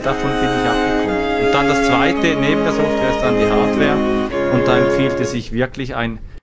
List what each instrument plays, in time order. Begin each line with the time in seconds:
0.00 cello C4, viola D#4, violin G#4 F#5
1.07 cello C#4, violin F5
1.61 viola C#4
2.15 cello G#3, violin D#5
2.70 violin A#4
3.22 cello G#2, viola C4, violin G#4
3.76 violin F#4
4.27 cello C#3, viola G#3, violin F4 C#5